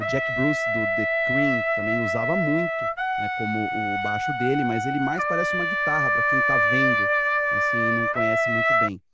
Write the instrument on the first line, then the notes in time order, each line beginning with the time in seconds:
trumpet
0.00 E5
2.96 F#5
5.18 D5
8.14 E5